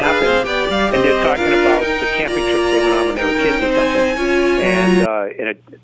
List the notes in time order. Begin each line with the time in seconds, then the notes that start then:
0.00 D4 G#4 B4 F5
0.23 C4 C5
0.43 B3 G4 D5 G5
0.69 G3 F5
0.91 C4 C5 D#5
1.34 D4 F4 A#4 F5
1.79 D#4 G5
2.26 A#3 F4 D5 A#5
3.14 D#4 A#4 G5
3.38 C#4
3.59 C4 C5
3.74 G#5
4.15 C#4 F4 C#5
4.62 F#3 F#4 A#5
4.84 F4